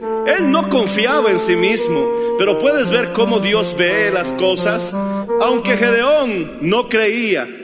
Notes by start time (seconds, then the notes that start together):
0.00 A3
0.37 G3
1.06 A3
1.76 A#3
2.43 D#3
2.82 F3
3.16 G3
3.51 F3
3.86 E3
4.19 C3
4.56 F3
4.90 G3
5.26 A#3
5.62 G3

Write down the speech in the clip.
Él no confiaba en sí mismo, pero puedes ver cómo Dios ve las cosas. Aunque Gedeón no creía